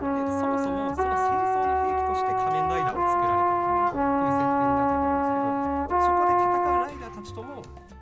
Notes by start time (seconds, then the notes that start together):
0.00 C#4
0.97 F#4
2.95 F4
3.93 C#4
5.90 F4